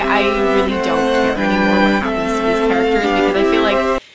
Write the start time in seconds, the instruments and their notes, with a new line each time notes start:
0.00 viola C4, cello C4, violin G4 E5
0.35 cello B3
0.68 cello A3, violin C5 F#5
1.35 cello G3, viola D4, violin B4 G5
2.00 cello A3, viola C4, violin A4 E5
2.68 violin F5
3.01 cello B3, viola D4, violin G4
3.33 cello C4, viola E4, violin E5
3.68 viola G4, violin C5